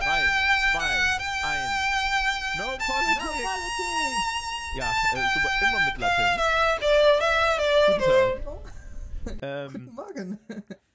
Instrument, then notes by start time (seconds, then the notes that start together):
violin
0.00 G5
0.79 F#5
1.19 G5
2.79 A5
3.19 A#5
4.81 A5
5.15 G5
6.01 F5
6.37 E5
6.81 D5
7.20 E5
7.58 D5
7.99 C5